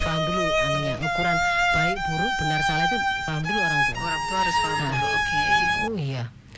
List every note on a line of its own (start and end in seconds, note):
0.00 0.98 D#5
1.01 1.95 F5
1.95 3.43 G5
3.44 3.93 G#5
3.94 4.92 A#5
4.92 5.88 G#5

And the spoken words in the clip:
Paham dulu anunya ukuran baik buruk benar salah itu paham dulu orang tua. Orang tua harus paham Nah. dulu. Oke. Oh iya.